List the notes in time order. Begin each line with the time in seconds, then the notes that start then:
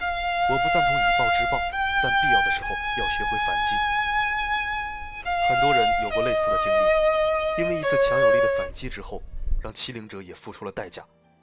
0.00 F5
1.72 G5
2.61 G#5
5.25 F5
6.10 D#5
7.82 C#5